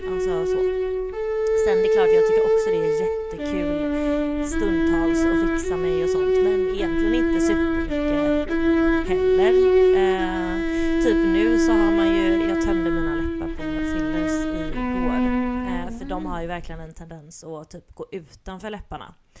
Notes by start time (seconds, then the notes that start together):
0.00 F#4
1.12 A4
3.38 D4
4.51 E4
5.63 F#4
6.79 E4
7.88 D4
8.49 E4
9.05 F#4
10.17 E4
13.58 D#4
14.73 B3